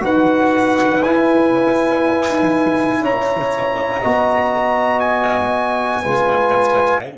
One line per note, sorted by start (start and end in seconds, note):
0.00 1.04 D#4
0.00 1.00 F#4
0.00 3.01 B4
0.00 1.03 F#5
1.03 2.28 E4
1.03 4.03 E4
1.03 3.03 G#5
2.28 3.01 D#4
3.01 4.01 C#4
3.01 4.01 C#5
3.01 4.99 A#5
4.01 6.03 B3
4.01 6.03 F#4
4.01 6.01 D#5
4.99 6.99 G#5
6.01 7.00 G#3
6.01 7.00 F4
6.01 7.00 B4